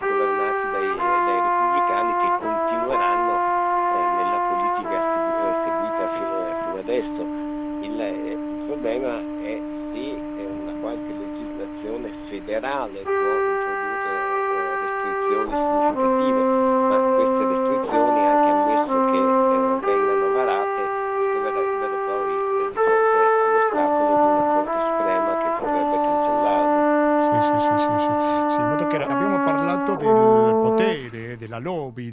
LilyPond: \new Staff \with { instrumentName = "trombone" } { \time 4/4 \tempo 4 = 62 g'4 f'4. e'8 f'4~ | f'4 e'2 d'4~ | d'1~ | d'4. g'2~ g'8 |
d'8 c'2 d'4 c'8~ | c'8 g'2. a'8~ | a'8 d'4 e'4 d'4.~ | d'2 cis'4 a4 | }